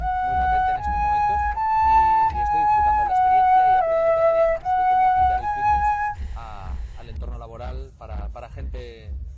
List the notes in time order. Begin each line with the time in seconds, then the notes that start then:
0.00 F#5
0.77 G#5
1.54 A5
2.32 G#5
3.07 F#5
3.81 E5
4.62 F#5
5.40 G#5